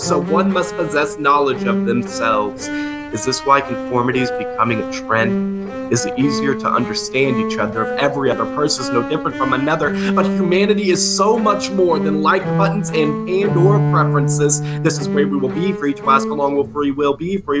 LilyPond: \new Staff \with { instrumentName = "double bass" } { \time 4/4 \tempo 4 = 116 f8 g8 gis2 g4 | c'4 d'4 dis'4 c'4 | b4 c'4 g4 c'8 b8 | a4 gis4 a4 b4 |
c'4 cis'4 d'4 g4~ | g2 c'4 g4 | e4 a4 d2~ | d4 g4 gis4 a4 | }